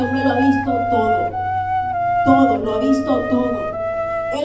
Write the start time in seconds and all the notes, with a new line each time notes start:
0.00 G#5
0.65 F5
1.30 F#5
1.93 F5
2.62 D#5
3.72 E5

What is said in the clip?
hombre lo ha visto todo. Todo, lo ha visto todo. Él